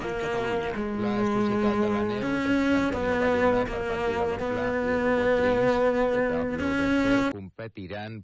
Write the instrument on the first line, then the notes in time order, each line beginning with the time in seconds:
cello
0.00 A#3
0.75 G#3
2.22 C#4
2.92 B3
3.67 A#3
4.39 B3
6.59 C#4